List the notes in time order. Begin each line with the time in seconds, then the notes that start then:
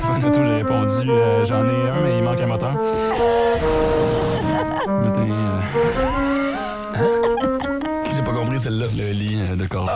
0.00 E4
0.21 D4
0.61 C4
1.06 A#3
1.49 C4
1.91 F3
2.72 A3
3.16 A#3
3.59 D#3
4.41 D#4
4.86 G3
5.27 G#3
5.72 A#3
5.94 C4
6.11 C#4
6.54 G#3
6.97 A#3
7.39 C4
7.62 C#4
7.81 D#4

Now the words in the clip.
une auto? J'ai répondu, euh, j'en ai un, mais il manque un moteur. Mettez euh, J'ai pas compris celle-là. le lit de Corvette.